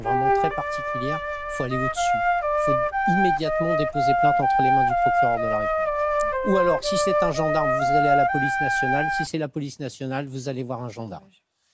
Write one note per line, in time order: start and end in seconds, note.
0.04 0.50 G4
0.50 1.69 D5
1.69 1.94 D#5
1.95 2.41 F5
2.41 2.90 D5
2.91 3.39 G5
3.42 3.91 D#5
3.92 4.41 F5
4.41 4.89 G5
4.89 5.37 F5
5.37 5.85 D#5
5.85 6.31 D5
6.31 6.80 C5
6.83 7.32 D5
7.33 7.79 D#5
7.79 8.28 F5
8.28 9.25 G5